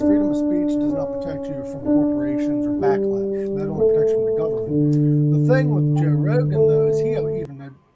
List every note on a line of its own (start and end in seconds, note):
0.00 0.89 D4
0.89 1.83 C#4
1.85 2.79 D4
2.79 3.73 G3
3.76 4.67 A3
4.67 6.53 D3
6.53 7.45 A3